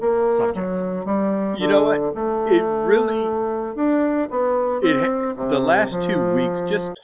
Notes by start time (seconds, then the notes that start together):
0.00 A#3
0.54 F#3
1.05 G3
1.58 D3
2.14 A3
3.75 D4
4.30 B3
4.81 C4
5.36 C3
5.90 F3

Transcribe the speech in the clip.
subject? You know what? It really it the last 2 weeks just